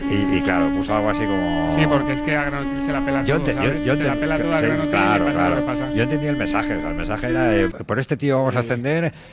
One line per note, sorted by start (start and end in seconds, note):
0.00 0.86 C#4
0.86 2.58 D4
2.60 3.42 C#4
3.42 7.27 D4
7.27 7.70 E4